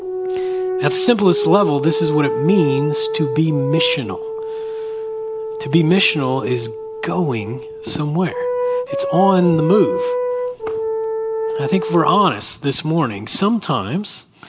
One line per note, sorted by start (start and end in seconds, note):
0.00 1.14 F#4
1.17 1.73 G#4
1.73 3.44 A4
3.45 4.02 B4
4.02 8.30 A4
8.30 8.87 B4
8.87 9.42 C#5
9.42 10.56 B4
10.59 12.31 A4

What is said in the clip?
At the simplest level, this is what it means to be missional. To be missional is going somewhere, it's on the move. I think if we're honest this morning, sometimes,